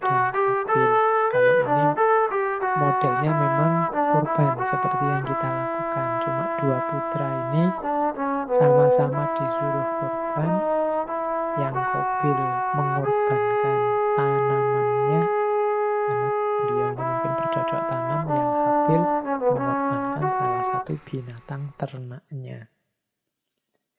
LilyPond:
\new Staff \with { instrumentName = "trombone" } { \time 4/4 \tempo 4 = 92 fis'8 g'8 a'4 b'8 d'8 a'8 g'8 | fis'4 e'4 d'8 e'8 fis'4 | e'1 | d'8 cis'8 b4 e'2 |
dis'4 e'4 fis'2 | gis'1~ | gis'2 e'2 | d'4. cis'16 b16 cis'4 fis'4 | }